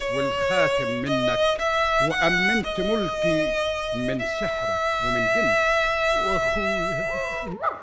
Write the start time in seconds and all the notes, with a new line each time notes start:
0.00 C#5
1.06 D#5
1.58 E5
2.10 F#5
2.63 D#5
4.18 E5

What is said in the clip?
والخاتم منك وأمنت ملكي من سحرك ومن جنك. وأخويا.